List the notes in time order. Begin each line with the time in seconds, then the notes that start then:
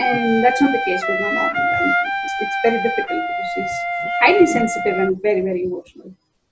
0.00 G5
1.01 E5
1.53 F5
2.04 G5
3.07 F5